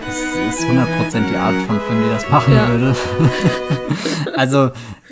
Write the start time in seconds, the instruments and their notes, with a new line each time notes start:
0.00 cello B3, viola D#4, violin B4 F#5
0.56 cello E3, viola E4, violin G#5
0.84 viola D#4
1.11 cello F#3, viola C#4, violin A#4 F#5
1.67 cello G#3, viola G#4, violin B4 E5
2.21 cello A#3, viola F#4, violin C#5
2.79 cello B3, violin B4 D#5